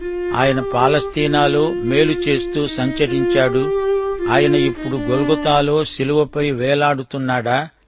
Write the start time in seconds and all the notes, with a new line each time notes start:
0.00 F4
0.38 G4
1.15 F4
2.65 D#4
3.06 F4
3.44 G4
4.18 F4
4.76 D#4
4.94 D4